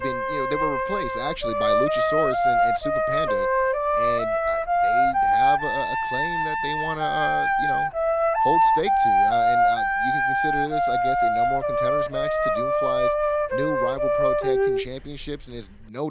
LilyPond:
\new Staff \with { instrumentName = "flute" } { \time 4/4 \tempo 4 = 129 c''2. d''4 | dis''4 f''4 dis''4 c''4 | d''4 e''4 f''4 g''4 | a''2. g''4~ |
g''4 e''4 a''4 g''4 | f''4 g''2 f''4~ | f''4 d''4 dis''4 d''4~ | d''4 c''4 d''4 g'4 | }